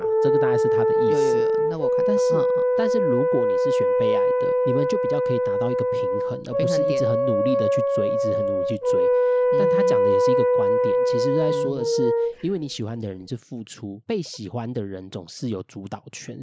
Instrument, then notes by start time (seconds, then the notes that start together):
horn
0.00 A4
1.79 B4
6.50 C#5
8.81 B4
11.76 A#4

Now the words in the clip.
啊、这个大概是他的意思。有有有，那我看，但是、嗯、但是如果你是选被爱的，你们就比较可以达到一个平衡，而不是一直很努力的去追，一直很努力去追。但他讲的也是一个观点，其实在说的是，因为你喜欢的人是付出，被喜欢的人总是有主导权。